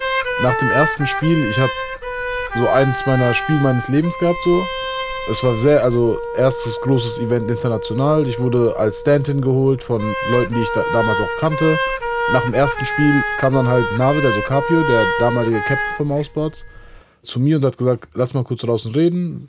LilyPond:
\new Staff \with { instrumentName = "oboe" } { \time 4/4 \tempo 4 = 120 c''8 b'8 a'4 g'8 c''4. | b'4 g'2. | c''1 | ais'1~ |
ais'1 | c''4 ais'2 c''4 | ais'4 gis'16 ais'16 gis'4. ais'4 | c''4 ais'2 gis'4 | }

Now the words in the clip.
Nach dem ersten Spiel, ich habe so eins meiner Spiel meines Lebens gehabt, so. Es war sehr, also erstes großes Event international. Ich wurde als Stand-in geholt von Leuten, die ich da, damals auch kannte. Nach dem ersten Spiel kam dann halt Navid, also Capio, der damalige Captain vom Mousebots, zu mir und hat gesagt, lass mal kurz draußen reden.